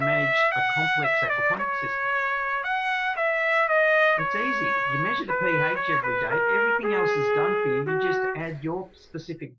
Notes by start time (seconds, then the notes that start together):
0.00 E5
0.51 F#5
1.04 E5
1.29 D5
1.58 C#5
2.63 F#5
3.16 E5
3.68 D#5
4.18 C#5
5.28 B4
5.75 C#5
6.03 B4
6.29 A#4
6.83 G#4
7.86 F#4